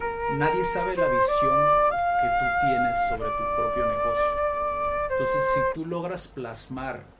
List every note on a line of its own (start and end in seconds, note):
0.00 0.94 A#4
0.96 1.27 C5
1.27 1.91 D5
1.91 3.18 F5
3.19 5.09 D5
5.09 5.73 C5